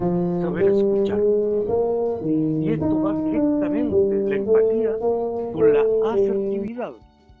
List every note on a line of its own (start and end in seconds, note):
0.00 0.54 F3
0.58 1.10 G3
1.10 1.66 G#3
1.68 2.21 A#3
2.21 2.76 D#3
2.81 3.34 D#4
3.34 3.90 D4
3.90 4.46 G3
4.46 5.00 A3
5.00 5.56 A#3
5.57 6.12 A3
6.12 6.67 G3